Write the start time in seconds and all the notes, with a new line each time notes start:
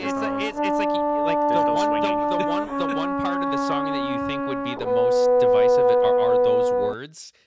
0.00 C#4
0.54 D4
2.66 C#4
4.82 B3